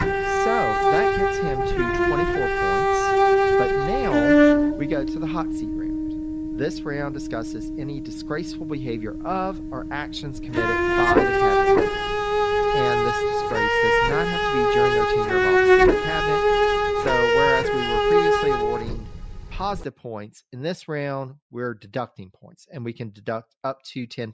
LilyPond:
\new Staff \with { instrumentName = "cello" } { \time 4/4 \tempo 4 = 102 g'2. f'4 | g'2. d'4 | dis'1~ | dis'1~ |
dis'2 f'4 g'4 | gis'2. ais'4 | gis'2 fis'4 gis'4~ | gis'4 ais'4 gis'2 | }